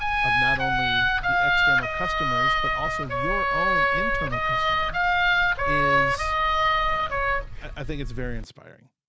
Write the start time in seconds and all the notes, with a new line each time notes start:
0.00 G#5
0.59 F#5
1.22 F5
1.81 D#5
3.09 C#5
4.30 D#5
4.93 F5
5.57 C#5
6.18 D#5
7.09 C#5